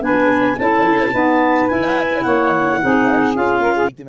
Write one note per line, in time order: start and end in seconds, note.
0.00 0.56 B3
0.00 0.56 D4
0.00 0.58 B4
0.00 0.58 G#5
0.58 1.13 C#4
0.58 1.12 E4
0.58 1.11 A4
0.58 1.67 A5
1.11 1.68 B3
1.11 1.69 D#4
1.11 2.22 B4
1.67 2.80 E4
1.67 2.25 E4
1.67 2.22 G#5
2.22 2.80 A#3
2.22 2.80 C#5
2.22 3.33 F#5
2.81 3.36 C4
2.81 3.35 D#4
2.81 3.60 G#4
3.35 3.89 C#4
3.35 3.89 F4
3.35 3.89 F5
3.60 3.74 A#4
3.75 3.89 G#4